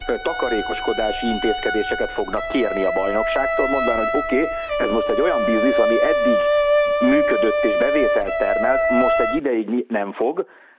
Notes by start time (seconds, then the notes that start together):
0.00 F#5
2.37 E5
4.69 D5
8.27 E5